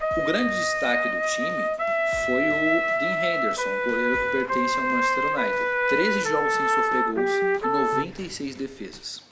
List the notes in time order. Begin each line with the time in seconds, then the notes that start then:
0.00 D#5
1.78 E5
3.57 B4
4.49 C5
5.36 B4
6.24 A4
7.16 G4
7.62 A4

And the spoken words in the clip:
O grande destaque do time foi o Dean Henderson, goleiro que pertence ao Manchester United. 13 jogos sem sofrer gols e 96 defesas.